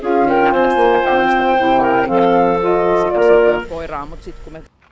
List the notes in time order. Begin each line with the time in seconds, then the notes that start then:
0.00 C#4 F4 G#4 F5
0.28 A#4 G5
0.52 C4 C5 G#5
0.75 A#3
1.05 C4 G5
1.56 C3 E4
1.81 A#4
2.05 F3 C4 A4 F5
2.60 F4 D#5
3.09 A#3 A#4 D5